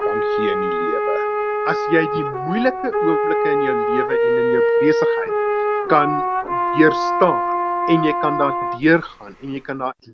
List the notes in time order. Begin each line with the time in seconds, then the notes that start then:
0.00 G#4
2.33 F#4
2.91 G#4
4.09 A#4
5.27 G#4
5.86 F#4
6.45 F4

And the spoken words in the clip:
kan gee in die lewe. As jy die moeilike oomblikke in jou lewe en in jou besigheid kan deurstaan en jy kan daardeur gaan en jy kan daar